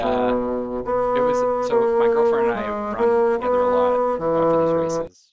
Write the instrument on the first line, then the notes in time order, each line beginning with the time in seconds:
bassoon
0.00 B2
0.85 B3
1.69 A#3
2.54 G#3
2.97 A#3
3.40 B3
4.18 E3